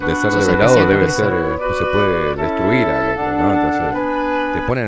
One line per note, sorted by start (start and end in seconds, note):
0.00 2.35 B3
0.00 1.18 D4
0.00 1.57 F#4
0.00 1.18 B4
1.19 1.59 E4
1.19 1.57 C#5
1.57 2.38 F#4
1.57 2.36 B4
1.57 2.36 D5
2.35 3.14 C#4
2.35 3.17 E4
2.35 3.93 A4
2.35 3.15 E5
3.15 3.93 D4
3.15 4.70 D4
3.15 3.94 F#5
3.93 4.70 B3
3.93 4.70 B4
3.93 4.70 G#5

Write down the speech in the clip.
de ser Sos develado, debe ser, eh, se puede destruir al otro, ¿no? Entonces, te ponen